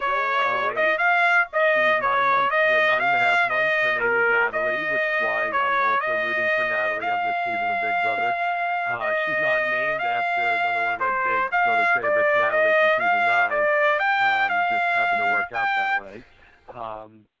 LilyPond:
\new Staff \with { instrumentName = "trumpet" } { \time 4/4 \tempo 4 = 120 cis''4. dis''8 f''4 dis''4 | cis''4 dis''4 f''4 dis''4 | ais'4 dis''2 cis''4 | dis''2 f''2~ |
f''2 dis''2 | f''2 c''4 f''4 | d''4 dis''4 f''4 d''4 | g''4 f''2 g''4 | }